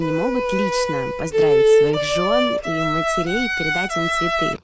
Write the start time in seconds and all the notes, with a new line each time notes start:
0.00 B4
1.31 A4
1.93 D5
2.63 E5
3.26 F#5
3.89 E5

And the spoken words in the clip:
не могут лично поздравить своих жен и матерей и передать им цветы.